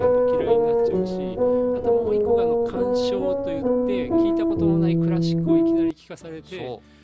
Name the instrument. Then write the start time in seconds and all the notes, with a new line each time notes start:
tuba
0.00 B3
0.45 A#3
0.92 F#3
1.37 B3
1.84 A#3
2.04 G#3
2.26 A#3
2.75 B3
3.19 C#4
3.62 B3
4.10 E4
4.56 E3
5.45 E4